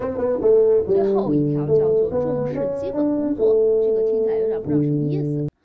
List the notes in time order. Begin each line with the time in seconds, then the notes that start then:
0.00 C4
0.17 B3
0.41 A3
0.87 G3
1.25 D3
1.67 A3
2.11 B3
2.54 C#4
2.93 D4
3.38 A3
4.65 D3